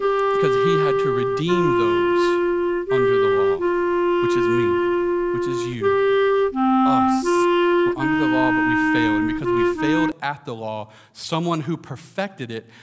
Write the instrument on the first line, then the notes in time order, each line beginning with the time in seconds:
clarinet
0.00 G4
1.45 F4
2.86 G4
3.58 F4
5.80 G4
6.51 C4
7.22 F4
7.96 D#4
9.41 F4
9.74 D#4